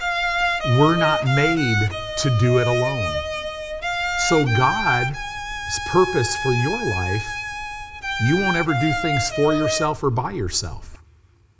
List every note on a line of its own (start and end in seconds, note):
0.00 0.60 F5
0.60 1.24 D#5
1.26 1.56 F5
1.56 1.89 F#5
1.90 3.81 D#5
3.81 4.45 F5
4.45 5.10 G5
5.13 8.01 G#5
8.01 8.66 G5
8.68 9.30 F5
9.30 9.95 D#5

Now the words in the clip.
We're not made to do it alone. So, God's purpose for your life, you won't ever do things for yourself or by yourself.